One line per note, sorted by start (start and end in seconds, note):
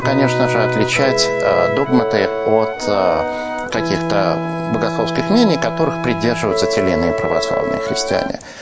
0.00 0.94 B2
0.00 0.91 D#4
0.00 0.92 F#4
0.00 0.92 B4
0.91 1.87 G#3
0.91 2.76 E4
0.91 1.84 B4
0.91 1.85 E5
1.85 2.79 A3
1.85 2.77 C#5
1.85 3.70 F#5
2.76 3.72 B3
2.76 3.69 D#4
2.76 6.46 B4
3.70 6.44 E3
3.70 8.30 E4
3.70 6.49 G#5
6.44 8.29 A3
6.44 8.30 C#5
6.44 7.86 E5
7.86 8.07 F#5
8.07 8.30 G5